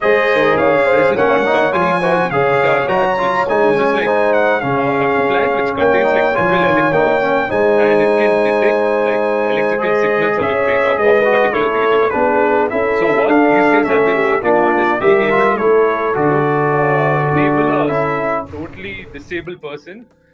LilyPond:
<<
  \new Staff \with { instrumentName = "trumpet" } { \time 4/4 \tempo 4 = 104 dis''4 f''4 fis''4 gis''4 | f''4 ais''4 gis''4. fis''8 | f''2 g''4 gis''4 | g''4 gis''2.~ |
gis''4 dis''4 e''4 dis''4 | cis''4 b'4 e''4 f''4 | e''4 d''4 e''4 cis''4 | d''2. e''4 | }
  \new Staff \with { instrumentName = "horn" } { \time 4/4 c''4 cis''8 c''8 cis''4. c''8 | cis''2. c''4 | gis'2 cis''2~ | cis''4 c''2.~ |
c''2 cis''4 b'4 | a'4 gis'4 a'2~ | a'8 g'8 f'4 ais'4 a'4~ | a'1 | }
  \new Staff \with { instrumentName = "trombone" } { \time 4/4 gis'2 cis'8 dis'8 f'8 fis'8 | gis'4 fis'8 f'8 dis'8 cis'8 dis'4 | cis'2~ cis'8 dis'8 f'4 | dis'8 cis'8 dis'2.~ |
dis'4 gis'2~ gis'8 fis'8 | e'4 d'4 e'4 d'4 | cis'4 d'4 g'8 f'8 e'4 | fis'2. e'4 | }
  \new Staff \with { instrumentName = "tuba" } { \time 4/4 gis4 cis'4 ais4 f4 | cis4 fis4 gis2 | cis4 cis'4 ais4 f8 dis8 | ais4 gis2.~ |
gis2 cis'4 gis4 | a4 b4 cis'4 d'4 | a4 ais4 g4 a4 | d2 d'4 cis'4 | }
>>